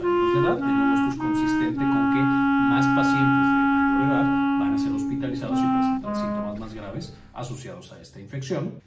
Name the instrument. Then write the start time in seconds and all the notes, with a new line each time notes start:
clarinet
0.00 F4
0.56 C#4
1.16 D#4
1.72 C#4
5.45 C4
6.00 G#3